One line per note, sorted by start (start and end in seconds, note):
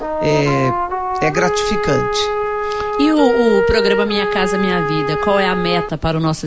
0.00 0.45 D#4
0.45 0.89 F4
0.89 1.33 F#4
1.33 3.15 G#4
3.17 4.07 A#4
4.08 5.89 G#4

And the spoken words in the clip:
é, é gratificante. E o, o, programa Minha Casa Minha Vida, qual é a meta para o nosso